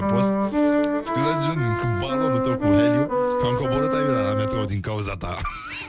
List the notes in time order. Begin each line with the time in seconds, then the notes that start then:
0.00 G3
0.51 D4
1.05 E4
1.55 F4
2.07 C4
2.59 D4
3.08 B3
3.63 C4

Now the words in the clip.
post. Și când zice, gen, când balonul tău cu heliu, că am coborât aiurea la metrou din cauza ta.